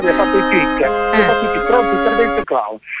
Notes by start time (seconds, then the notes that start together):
0.00 C4 D#4 D#5 G#5
0.81 G#3 G#4 C5 F5
1.62 C#4 C#5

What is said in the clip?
abbiamo fatto i PIC, Eh. abbiamo fatto i PIC, pronto intervento cloud.